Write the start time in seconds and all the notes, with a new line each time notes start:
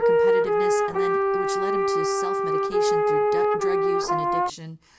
0.00 A#4
0.45 G#4
0.94 G4
2.71 G#4
3.59 G4
4.07 F4